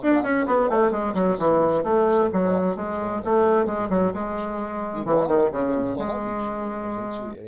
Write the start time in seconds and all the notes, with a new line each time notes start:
0.02 D4
0.23 C#4
0.46 B3
0.69 A3
0.91 G#3
1.14 F#3
1.38 E3
1.83 A3
2.32 F#3
2.76 G#3
3.24 A3
3.65 G#3
3.89 F#3
4.13 G#3
5.05 E3
5.27 D#3
5.51 C#3
5.98 G#3